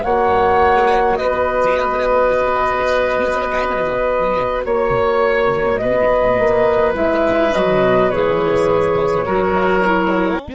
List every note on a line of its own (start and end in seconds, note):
0.00 1.19 A#3
0.00 6.92 F#4
0.00 1.19 C#5
0.00 1.16 F#5
1.16 4.65 B3
1.16 4.65 B4
1.16 4.62 D#5
4.64 5.80 A#3
4.64 5.76 C#5
4.64 5.80 C#5
5.76 6.38 B3
5.76 9.25 B4
5.76 6.92 D#5
6.38 6.95 A#3
6.94 7.52 G#3
6.94 7.51 E4
6.94 7.53 E5
7.53 8.11 F#3
7.53 8.12 F#4
7.53 8.10 D#5
8.10 9.26 E3
8.10 9.26 G#4
8.10 10.39 C#5
9.25 10.39 F#3
9.25 9.83 F#4
9.25 10.39 A#4
9.84 10.39 E4